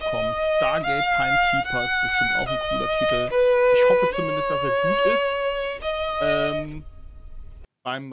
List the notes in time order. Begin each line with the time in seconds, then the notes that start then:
0.00 D#5
0.83 F5
1.64 F#5
2.46 D#5
3.30 B4
4.12 C#5
5.81 D#5